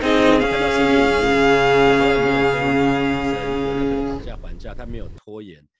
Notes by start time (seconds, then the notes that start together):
0.00 C4 D#4 G#4 D#5
0.39 C#4 F5
1.24 C#3